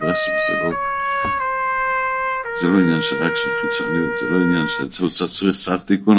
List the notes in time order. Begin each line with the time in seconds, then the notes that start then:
0.00 D#5
0.70 C#5
1.39 C5
2.44 A#4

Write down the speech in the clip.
ברסלב זה לא... זה לא עניין רק של חיצוניות, זה לא עניין שצריך קצת תיקון